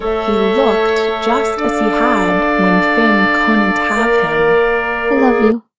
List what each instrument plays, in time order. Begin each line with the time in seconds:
0.00 bassoon A3, clarinet A4, oboe C#5, flute E5
1.56 bassoon D4, oboe D5, flute F5
3.94 bassoon A#3, clarinet A#4
5.13 clarinet G#4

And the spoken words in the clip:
He looked just as he had when Finn couldn't have him. I love you.